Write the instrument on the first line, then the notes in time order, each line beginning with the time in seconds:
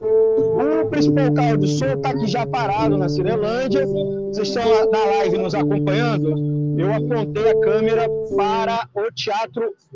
tuba
0.01 A3
0.92 D3
1.81 C#3
2.78 D3
3.23 F#3
3.68 G3
4.62 A3
5.52 D3
7.38 A3
8.30 G3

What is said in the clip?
O principal carro do sol está aqui já parado na Cinelândia. Vocês estão na live nos acompanhando? Eu apontei a câmera para o Teatro